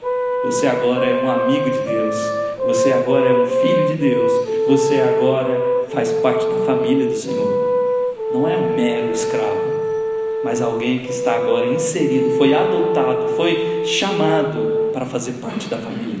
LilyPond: \new Staff \with { instrumentName = "horn" } { \time 4/4 \tempo 4 = 128 b'2 c''2 | d''4. c''4 b'4 c''8~ | c''8 b'4 a'2 b'8~ | b'8 a'2. b'8~ |
b'4. a'2~ a'8~ | a'2.~ a'8 b'8~ | b'4. a'2~ a'8~ | a'2 gis'4 a'4 | }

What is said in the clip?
Você agora é um amigo de Deus, você agora é um filho de Deus, você agora faz parte da família do Senhor. Não é um mero escravo, mas alguém que está agora inserido, foi adotado, foi chamado para fazer parte da família